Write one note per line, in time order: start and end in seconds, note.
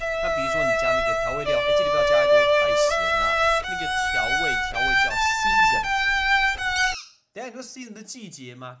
0.00 1.45 E5
1.45 2.89 D5
2.89 3.62 E5
3.63 4.73 F#5
4.74 5.10 G5
5.10 5.83 A5
5.83 6.56 G5
6.58 6.94 F#5